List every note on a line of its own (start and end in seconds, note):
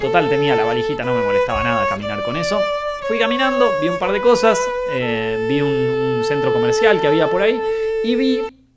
0.00 0.99 A4
1.03 1.49 B4
1.49 1.99 C#5
2.01 3.01 D5
3.01 4.01 C#5
4.01 5.00 B4
5.00 8.49 A4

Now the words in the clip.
Total, tenía la valijita, no me molestaba nada caminar con eso. Fui caminando, vi un par de cosas, eh, vi un, centro comercial que había por ahí y vi,